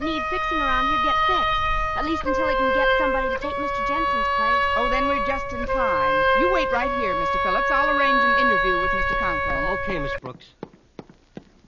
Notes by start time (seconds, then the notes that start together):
0.00 D#5
2.25 C5
3.41 C#5
5.67 C5
6.79 C#5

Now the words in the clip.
need fixing around here get fixed. At least until he can get somebody to take Mr. Jensen's place. Oh, then we're just in time. You wait right here, Mr. Phillips. I'll arrange an interview with Mr. Conklin. Uh, okay, Miss Brooks.